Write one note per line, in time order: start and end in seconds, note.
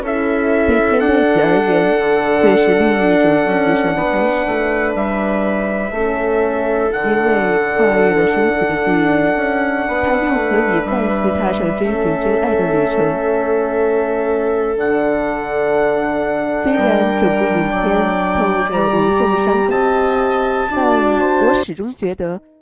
0.00 0.98 C#4
0.00 0.99 E4
0.00 3.96 A4
0.00 0.99 E5
0.99 5.91 D4
0.99 1.98 D4
0.99 4.93 F#5
1.98 2.97 D3
2.97 3.45 D4
3.45 3.94 C#4
3.96 4.45 B3
3.96 5.93 B4
4.46 4.94 A3
4.94 5.91 G3
4.94 6.92 E5
5.91 6.89 A3
5.91 6.92 C#4
5.91 9.87 A4
6.92 8.85 D3
6.92 11.82 D4
6.92 10.85 F#5
8.85 9.34 D4
9.36 9.85 C#4
9.87 10.33 B3
9.87 11.84 B4
10.33 10.82 A3
10.84 11.82 G3
10.84 14.78 E5
11.82 14.76 A3
11.82 14.77 C#4
11.82 16.74 A4
14.76 16.73 D3
14.76 18.70 D4
14.76 16.73 F#5
16.73 17.72 G3
16.73 17.71 A#4
16.73 18.70 G5
17.71 18.70 F#3
17.71 19.68 D5
18.72 19.69 G3
18.72 20.70 G4
18.72 19.70 A#5
19.69 20.67 C4
19.69 20.69 D#5
19.69 21.64 A5
20.69 21.64 D4
20.69 21.64 F#4
20.69 21.19 D5
21.19 21.64 C5